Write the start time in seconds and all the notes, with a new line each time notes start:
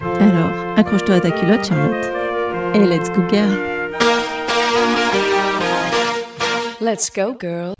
0.00 F3 F4 A4 C5
0.84 A#3 A#4 D5
1.26 A3 G4 D#5
1.47 G3
1.69 A3 F4 C5 F5
1.91 D#5
2.10 A#3 D5
2.32 A#4
2.53 F3 C5
2.95 A4
3.37 D4 A#4
3.49 F5
3.89 D#4 G5
4.74 D4 F4 G#5
5.15 D#4 G5
5.59 C4 D#5 G#5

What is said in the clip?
Alors, accroche-toi à ta culotte, Charlotte. Et let's go, girl! Let's go, girl.